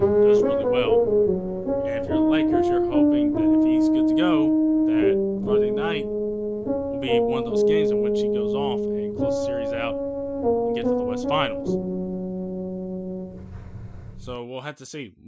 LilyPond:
\new Staff \with { instrumentName = "tuba" } { \time 4/4 \tempo 4 = 144 gis4 cis'8 b8 ais8 gis8 fis4 | cis'4 dis'4 f'4 d'4 | dis'1 | g4 gis2. |
cis'4 ais4 gis2~ | gis2 cis'2~ | cis'4 ais4 b4 cis'4 | fis1 | }